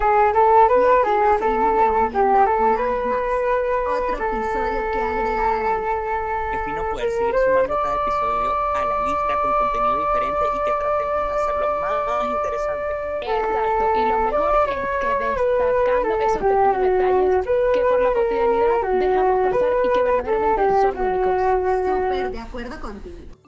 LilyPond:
\new Staff \with { instrumentName = "flute" } { \time 4/4 \tempo 4 = 86 gis'8 a'8 b'8 gis'8 a'4 g'8 a'8 | b'2 a'2~ | a'2 ais'8 c''8 d''4~ | d''1~ |
d''2. a'4~ | a'8 d''8 cis''4 b'4 a'8 g'8 | fis'4 b'4 ais'4 fis'4 | b'4 a'8 g'8 fis'2 | }